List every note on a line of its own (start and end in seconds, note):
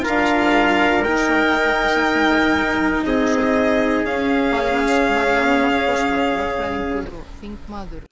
0.00 1.00 F4
0.00 3.03 A#4
0.07 1.06 D4
0.07 1.03 F5
1.03 4.05 D#4
1.03 3.04 D#4
1.03 3.03 G5
3.04 4.04 C4
3.04 7.06 G#4
3.04 4.05 D#5
4.04 7.04 C#4
4.04 7.05 C#4
4.04 7.05 F5